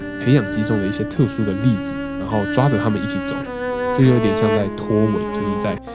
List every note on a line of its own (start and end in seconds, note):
0.00 1.15 D4
1.15 2.31 C#4
2.31 2.88 D4
2.88 3.45 C#4
3.45 4.02 B3
4.04 4.61 A3
4.61 5.76 G#3